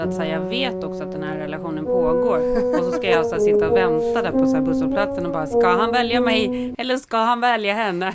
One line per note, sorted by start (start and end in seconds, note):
0.01 1.85 F#3
1.85 3.05 B3
3.05 3.34 A#3
3.34 3.65 G#3
3.68 4.29 A#3
4.32 4.90 C4
4.90 5.50 C#4
5.50 6.11 A#3
6.11 6.72 B3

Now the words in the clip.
Att säga, jag vet också att den här relationen pågår. Och så ska jag så här, sitta och vänta där på så här, busshållplatsen och bara, ska han välja mig eller ska han välja henne?